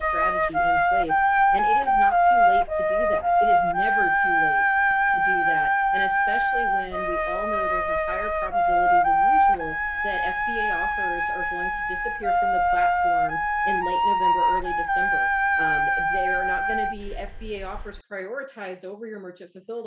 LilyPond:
\new Staff \with { instrumentName = "flute" } { \time 4/4 \tempo 4 = 113 dis''4 f''4 g''4 gis''8 g''8 | f''4 dis''4 f''4 g''4~ | g''1~ | g''4 dis''2. |
f''4 g''4 gis''2~ | gis''2. f''4~ | f''4 gis''4 ais''4. gis''8 | g''1 | }